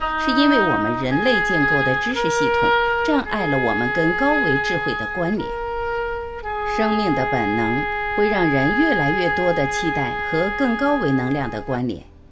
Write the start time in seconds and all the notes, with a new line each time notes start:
0.00 D#4
1.10 G#4
2.14 A#4
3.25 G#4
5.37 A#4
6.42 G#4